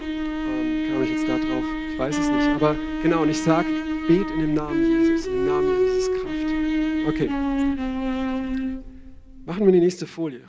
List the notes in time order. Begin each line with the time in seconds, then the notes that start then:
0.00 D#4
2.09 D4
2.58 D#4
4.70 E4
5.23 F#4
6.25 D#4
7.27 C#4
7.76 C4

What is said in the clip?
Ähm, wie kam ich jetzt da drauf? Ich weiß es nicht. Aber genau, und ich sage, bet in dem Namen Jesus. In dem Namen Jesus ist Kraft. Okay. Machen wir die nächste Folie.